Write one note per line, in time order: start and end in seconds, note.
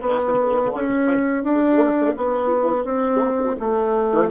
0.00 0.71 B3
0.74 1.43 C#4
1.43 2.15 D4
2.17 2.84 B3
2.84 3.56 C4
3.59 4.30 A3